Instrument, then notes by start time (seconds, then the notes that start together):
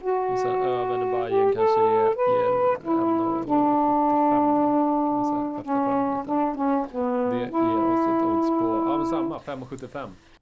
saxophone
0.00 F#4
1.26 G4
1.54 A4
2.15 B4
2.82 E4
3.44 D4
5.62 C#4
6.24 D4
6.55 C#4
6.90 B3
7.49 E4